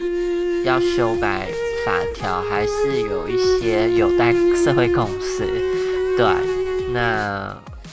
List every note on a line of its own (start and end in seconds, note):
0.00 1.43 F4
1.43 2.16 A#4
2.19 3.28 G#4
3.28 3.60 F#4
3.60 5.05 F4
5.05 7.22 F#4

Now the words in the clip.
要修改法条，还是有一些有待社会共识。对，那